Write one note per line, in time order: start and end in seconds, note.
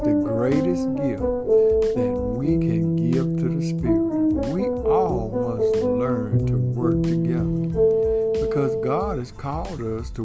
0.00 0.24 D4
0.25 0.49 C#4
0.49 0.95 C4
0.95 1.19 C#4
1.20 1.44 B3
1.47 1.95 A3
1.95 2.43 B3
2.43 3.85 E3
3.85 4.09 E4
4.09 4.34 D#4
4.35 4.58 C#4
4.58 4.83 B3
4.83 5.07 A3
5.08 5.32 F#3
5.32 5.56 B3
5.57 5.80 A3
5.80 6.29 B3
6.31 6.79 B2
6.79 7.74 E3
7.74 9.19 A3